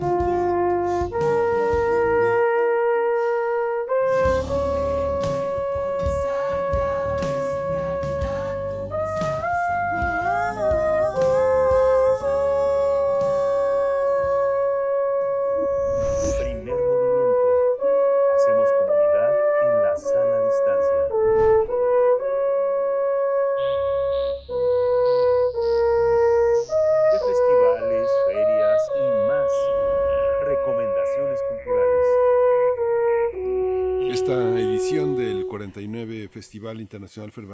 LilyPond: \new Staff \with { instrumentName = "horn" } { \time 4/4 \tempo 4 = 54 f'4 ais'2~ ais'8 c''8 | cis''1 | dis''8 f''4 dis''8 c''4 cis''4~ | cis''2. b'4 |
cis''4 d''4 cis''4 a'8 b'8 | cis''2 b'4 ais'4 | dis''8 b'8 cis''8 dis''8 cis''2~ | cis''8 b'4 ais'8 fis'2 | }